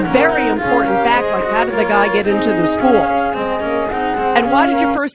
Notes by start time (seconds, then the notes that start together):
0.00 A#3 C#4 A#4 F#5
0.29 C4 D#4
0.57 C#4 F4 G#4 F5
0.83 G4 A#4
1.10 G#3 G#4 C5 D#5
1.43 F#4
1.67 A#3 F4 A#4 C#5
2.23 C4 D#4 G#4 D#5
2.79 C#4 F5
3.33 G#3 C4 D#5
3.60 A#3 C#4
3.89 C4 D#4 F#5
4.16 G#3 C4
4.43 C#4 F5
4.69 A#4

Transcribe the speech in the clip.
very important fact like how did the guy get into the school? And why did you first